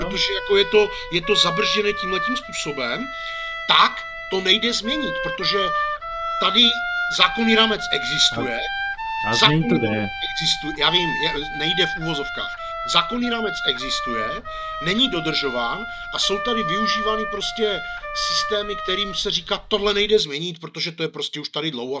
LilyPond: \new Staff \with { instrumentName = "oboe" } { \time 4/4 \tempo 4 = 100 b'2 cis''4 d''4 | e''1 | c''4 d''4 e''4 f''4 | g''4 f''4 g''4 a''4 |
g''2 a''4 g''4 | f''4 e''4 f''4 d''4 | dis''4 f''2 d''4~ | d''4 f''4 d''4 dis''4 | }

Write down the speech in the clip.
protože jako je to, je to zabržděné tímhletím způsobem, tak to nejde změnit, protože tady zákonný rámec existuje, A to zákonný jde. rámec existuje, já vím, je, nejde v úvozovkách. Zákonný rámec existuje, není dodržován a jsou tady využívány prostě systémy, kterým se říká, tohle nejde změnit, protože to je prostě už tady dlouho a